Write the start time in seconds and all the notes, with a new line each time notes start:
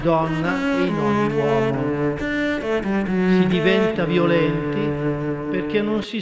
0.00 E4
0.26 D#4
0.44 C#4
0.88 G#3
1.30 A3
1.74 D3
2.19 D4
2.61 A3
2.84 G3
3.07 F#3
3.52 A3
3.94 D3